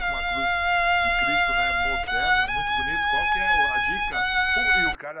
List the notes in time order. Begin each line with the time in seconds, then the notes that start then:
0.00 F5
2.07 F#5
2.47 G#5
4.12 F#5